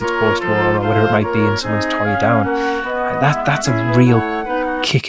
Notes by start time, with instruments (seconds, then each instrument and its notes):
0.00 bassoon A#3, clarinet F4, oboe A#4, flute C#5
0.39 bassoon F3, oboe A4, flute C5
0.80 bassoon A3, oboe C5, flute F5
1.20 bassoon A#3, oboe A#4, flute C#5
1.60 bassoon C4, clarinet D#4, oboe G#4, flute D#5
2.03 clarinet C#4, bassoon C#4, flute F5
2.43 bassoon A#3, oboe F#4, flute F#5
2.83 bassoon B3, clarinet B3, flute D#5
3.24 bassoon G#3, oboe E4, flute E5
3.43 oboe F#4
3.63 bassoon C#4, clarinet E4, oboe G#4
3.86 bassoon B3
4.04 bassoon A3, oboe C#5, flute F#5
4.44 bassoon B3, clarinet D#4, oboe B4
4.66 oboe F#4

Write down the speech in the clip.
it's post-war or whatever it might be, and someone's tore you down. Like that, that's a real kick